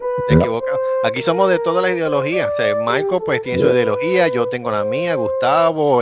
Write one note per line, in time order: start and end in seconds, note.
0.00 0.57 B4
0.59 1.15 C5
1.15 2.01 A#4
2.03 2.32 C5
2.32 2.88 D5
2.88 3.17 G4
3.19 3.44 A4
3.44 4.59 B4
4.62 5.77 C5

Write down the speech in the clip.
Equivocado. Aquí somos de todas las ideologías. O sea, Marco pues tiene su ideología, yo tengo la mía, Gustavo,